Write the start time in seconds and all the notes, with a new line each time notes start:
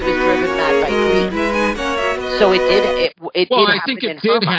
0.01 B3 D#4 F#4 B4
0.44 A#3 C#4 C#5
0.65 G#4
0.84 G#3 F#4 A#4 D#5
1.12 F#3
1.30 G#3 E4 B4 E5
1.53 D#4 G#5
1.75 A#3 C#4 C#5 F#5
1.96 F#4 E5
2.15 B3 B4
2.21 D#5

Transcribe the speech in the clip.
was driven mad by grief. So it did it it Well, did I think it her did mind.